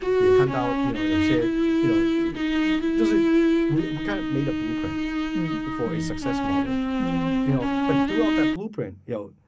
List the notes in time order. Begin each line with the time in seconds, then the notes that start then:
0.01 F#4
0.47 C#4
0.94 D#4
1.40 E4
2.34 D#4
2.81 E4
3.78 D#4
6.22 C#4
6.65 C4
7.61 C#4
8.08 D#4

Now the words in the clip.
也看到，you know，有些，you know，呃 就是 we we kind of made a blueprint，嗯，for a success model，嗯 you know, but throughout that blueprint 有